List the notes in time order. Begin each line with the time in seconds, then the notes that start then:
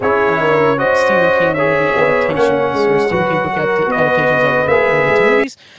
0.00 C#4 E4 G#4 C#5
0.39 A#4
0.77 F#4 C5 D#5
1.54 G#4 C#5 E5
1.96 B3
2.30 A#3 C#4 F#5
2.73 G#3
3.10 F#3 F#4 B4
3.52 A#4
3.86 B3 B4 D#5
4.67 A#3 G#4 E5
5.07 G#3